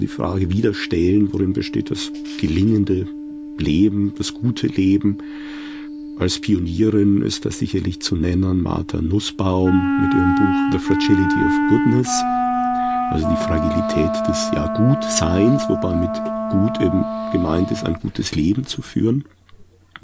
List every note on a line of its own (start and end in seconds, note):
0.00 9.60 D4
9.61 10.81 C#4
10.83 12.03 D4
12.03 13.19 B3
13.19 17.99 A3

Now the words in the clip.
die Frage wieder stellen, worin besteht das gelingende Leben, das gute Leben, als Pionierin ist das sicherlich zu nennen Martha Nussbaum mit ihrem Buch The Fragility of Goodness, also die Fragilität des ja Gutseins, wobei mit gut eben gemeint ist, ein gutes Leben zu führen.